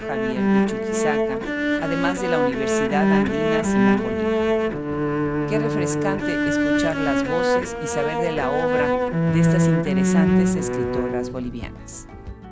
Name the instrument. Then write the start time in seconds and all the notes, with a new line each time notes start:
cello
0.00 A3
0.35 G3
0.68 A3
1.46 D4
1.82 C#4
2.16 B3
2.53 A3
2.90 G3
3.27 A3
3.64 G3
3.98 A3
4.73 D3
6.20 D4
6.92 C#4
7.26 B3
7.63 A#3
8.40 B3
9.12 E3
9.85 F#3
10.57 B2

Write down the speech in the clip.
Javier de Chuquisaca, además de la Universidad Andina Simón Bolívar. Qué refrescante escuchar las voces y saber de la obra de estas interesantes escritoras bolivianas.